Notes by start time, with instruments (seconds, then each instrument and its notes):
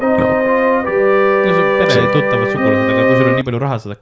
0.00 tuba C4, trombone D#4, horn C5, trumpet D#5
0.44 trombone F4
0.81 tuba G3, trombone G4, horn B4, trumpet D5
2.56 tuba C4, horn C5, trumpet D#5